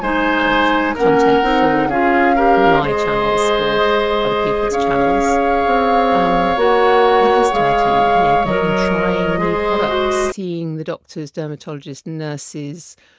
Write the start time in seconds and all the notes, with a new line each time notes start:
0.00 G#3 D#4 C5 G#5
0.94 A#3 C#4 A#4 F#5
1.42 C4 D#4
1.88 C#4 F4 G#4 F5
2.35 G4 A#4
2.82 G#3 G#4 C5 D#5
4.70 C#4 C#5 F5
5.66 C4
6.56 A#3 F#4 F#5
7.50 G#3 G#4 F5
8.45 F#3 A#4 D#5
9.37 G#3 G#4 C5
9.87 F#4